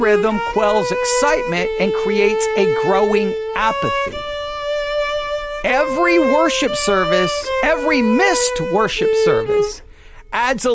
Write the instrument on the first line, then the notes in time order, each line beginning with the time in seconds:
violin
0.00 G#4
0.30 A#4
0.53 B4
1.56 A4
3.59 C#5
4.11 D5
5.65 C5
6.67 D5
7.44 C5
7.65 B4
8.97 A4
9.46 G#4